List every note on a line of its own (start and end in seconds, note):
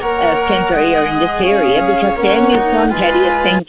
0.00 0.73 A#3
0.00 0.74 A#4
0.00 0.73 C#5
0.00 1.45 F#5
0.73 1.44 G#3
0.73 2.16 G#4
0.73 1.43 D#5
1.43 2.15 C#4
1.43 2.87 C#5
1.43 2.17 F5
2.15 2.87 A#3
2.15 2.52 C#4
2.15 2.90 F#5
2.56 2.89 D#4
2.89 3.59 G#3
2.89 3.59 F4
2.89 3.59 B4
2.89 3.59 G#5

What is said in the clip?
a center here in this area because easiest one, Teddy, is St.